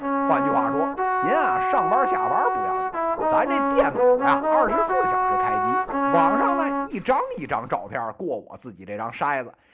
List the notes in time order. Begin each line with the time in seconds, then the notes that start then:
0.00 C#4
0.97 F#4
2.93 E4
3.21 D#4
3.45 C#4
3.96 B3
4.18 C#4
4.42 D#4
4.69 E4
4.88 F#4
5.91 C#4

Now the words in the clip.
换句话说，您啊上班下班不要紧，咱这电脑呀二十四小时开机，网上呢一张一张照片过我自己这张筛子。